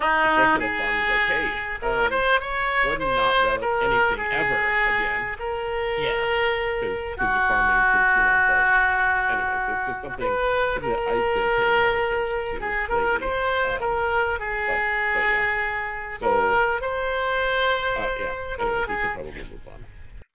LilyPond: \new Staff \with { instrumentName = "oboe" } { \time 4/4 \tempo 4 = 100 dis'4 gis'2 ais'8 c''8 | cis''4 c''4 ais'4 gis'4~ | gis'4 ais'2. | fis'1~ |
fis'4 b'4 ais'2~ | ais'4 gis'8 ais'8 c''4 ais'4 | gis'2. ais'4 | c''2. ais'8 gis'8 | }